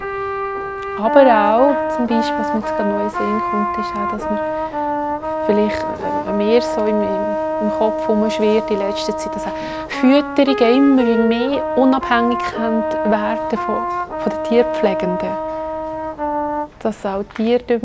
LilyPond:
\new Staff \with { instrumentName = "trombone" } { \time 4/4 \tempo 4 = 115 g'2 d'4 dis'4 | d'4 dis'4 f'2 | dis'4 d'4 dis'4. d'8 | dis'1~ |
dis'2. cis'4 | gis'4 ais'4 dis'4 f'4 | dis'2 f'4 dis'4~ | dis'2. d'4 | }